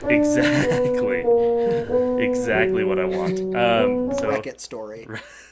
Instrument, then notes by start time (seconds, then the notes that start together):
tuba
0.02 D4
0.62 B3
1.23 A#3
1.89 B3
2.52 F#3
3.76 B3
4.07 C#4